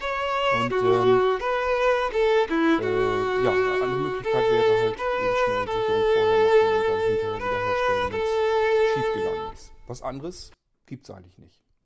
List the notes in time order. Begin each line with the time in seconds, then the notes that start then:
0.00 C#5
0.70 F#4
1.40 B4
2.12 A4
2.49 E4
2.82 F#4
4.23 A4
4.98 B4
5.66 A4
7.40 B4
8.11 A4